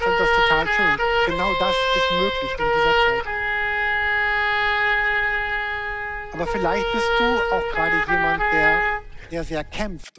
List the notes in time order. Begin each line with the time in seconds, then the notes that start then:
0.00 A#4
0.65 G#4
0.98 A#4
1.29 C5
2.58 A#4
3.25 G#4
6.45 A#4
7.74 G#4
8.07 G4
8.38 G#4